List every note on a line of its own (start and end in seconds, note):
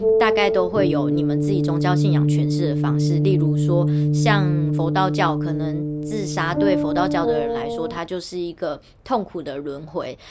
0.00 0.72 A3
0.75 6.54 D3
6.54 7.22 D4
7.22 7.95 A#3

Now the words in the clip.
大概都会有你们自己宗教信仰诠释的方式。例如说，像佛道教，可能自杀对佛道教的人来说，它就是一个痛苦的轮回。